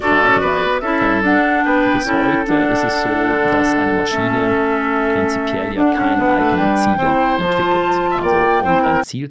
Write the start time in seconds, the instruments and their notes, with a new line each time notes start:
0.00 bassoon D4, clarinet F#4, oboe A4, flute D5
0.22 bassoon C#4
0.40 bassoon B3, oboe B4
0.80 bassoon C#4, clarinet E4, oboe A4, flute E5
1.22 bassoon D4, clarinet D4, flute F#5
1.63 bassoon B3, oboe B4, flute G5
2.04 bassoon C#4, clarinet E4, oboe A4
2.45 clarinet D4, bassoon D4, flute F#5
3.27 bassoon D3
4.09 bassoon A3, clarinet C#4, flute E5
5.74 clarinet D4, bassoon D4, flute F#5
5.96 bassoon C#4
6.17 bassoon B3, oboe B4
6.37 bassoon A3
6.56 bassoon G3, flute G5
6.97 bassoon C4, clarinet E4, oboe C5
7.37 bassoon F3, clarinet F4, flute A5
8.10 oboe E5
8.22 bassoon A#3, oboe D5, flute G5
8.62 bassoon C4, clarinet E4, oboe C5
8.82 oboe A#4